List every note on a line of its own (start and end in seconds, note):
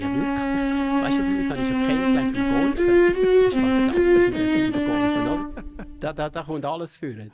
0.00 1.54 C#4
1.54 2.33 C4
2.34 2.74 C#4
2.77 3.14 F4
3.14 3.52 F#4
3.52 3.92 C4
3.92 4.32 F4
4.32 4.72 D#4
4.72 5.50 D4